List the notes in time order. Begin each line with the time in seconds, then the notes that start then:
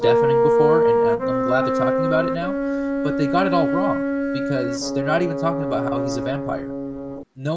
0.00 A#3
1.18 C4
2.39 C#4
4.79 C#3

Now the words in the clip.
deafening before and I'm, I'm glad they're talking about it now but they got it all wrong because they're not even talking about how he's a vampire. No